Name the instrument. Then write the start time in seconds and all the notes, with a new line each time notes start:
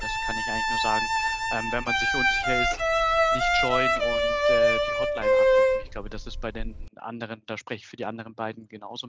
violin
0.00 A5
1.86 G5
2.43 F5
2.79 E5
3.38 F5
3.69 E5
3.99 D5
5.21 C5